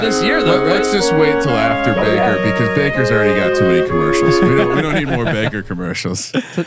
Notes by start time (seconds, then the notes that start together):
0.00 C4 D#4 G#4 F#5
0.97 A#3 C#4 C#5
1.46 G#3 F5
1.94 F#3 A#4 D#5
2.92 G#3 G#4 C5
3.41 F#4
3.87 C#3 F4 G#4 C#5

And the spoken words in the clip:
this year, though, Let, right? Let's just wait till after Oh, Baker yeah. because Baker's already got too many commercials. We don't we don't need more Baker commercials.